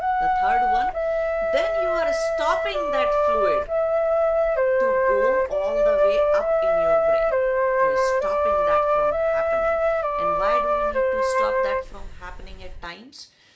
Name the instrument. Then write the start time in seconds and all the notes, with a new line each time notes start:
flute
0.00 F#5
0.93 E5
2.73 D5
3.67 E5
4.56 C5
5.50 D5
6.40 E5
7.31 C5
8.20 D5
9.11 E5
10.02 D5
10.93 C5